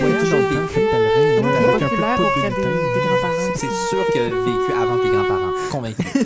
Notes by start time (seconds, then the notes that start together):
0.00 G4
0.73 A4
1.43 B4
1.79 C#5
2.49 B4
3.59 A#4
4.30 F#4